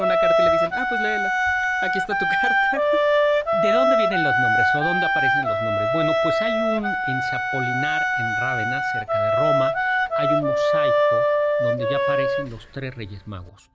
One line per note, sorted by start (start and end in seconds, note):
0.00 0.68 E5
0.70 2.06 F#5
2.09 2.75 G5
2.75 3.43 D5
3.45 4.11 E5
4.11 4.79 F#5
4.79 5.43 G5
5.43 6.80 E5
6.82 9.04 F#5
9.07 9.73 E5
9.73 10.08 F#5
10.09 10.41 E5
10.41 11.77 D5
11.77 12.46 C#5